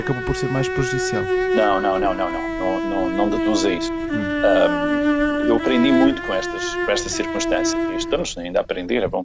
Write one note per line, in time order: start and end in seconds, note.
0.00 2.03 F#4
2.06 4.09 E4
4.09 5.58 D4
5.58 6.09 E4
6.10 7.11 F4
7.11 8.13 E4